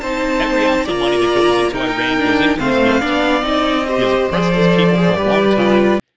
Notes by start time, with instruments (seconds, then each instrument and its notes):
0.00 cello C4, viola D#4, violin C5 A5
0.84 cello A#3, viola F4, violin D5 A#5
1.71 cello D#4, viola D#4, violin A#4 G5
2.18 viola D4
2.57 cello A3, viola C4, violin C5 F5
3.00 cello B3, viola D4, violin D5
3.41 cello C4, viola D#4, violin D#5
3.88 viola G4, violin C5
4.31 cello F3, viola G#4, violin D5
4.53 viola A4
4.94 viola G#4
5.15 cello G3, viola G4, violin B4
5.56 viola F4